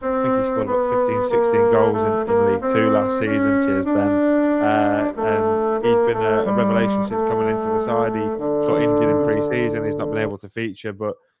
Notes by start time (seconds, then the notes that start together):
0.01 C4
0.66 B3
1.29 A#3
1.92 A3
2.26 A#3
2.60 C4
3.25 C#4
3.84 D4
5.16 A3
5.81 A#3
6.12 A3
6.44 G3
7.09 A3
8.38 D3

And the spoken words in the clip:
think he scored about 15, 16 goals in, in League Two last season. Cheers, Ben. Uh, and he's been a, a, revelation since coming into the side. He got injured in pre-season. He's not been able to feature, but